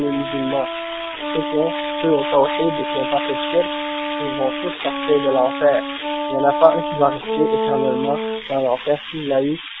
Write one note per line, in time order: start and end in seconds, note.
0.00 1.17 E4
1.17 4.77 D4
4.83 5.99 C#4
5.99 7.19 D4
7.23 8.43 A3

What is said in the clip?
les musulmans. Ceux qui ont, ceux au tawhid et qui n'ont pas fait de ils vont tous sortir de l'enfer. Il n'y en a pas un qui va rester éternellement dans l'enfer s'il a eu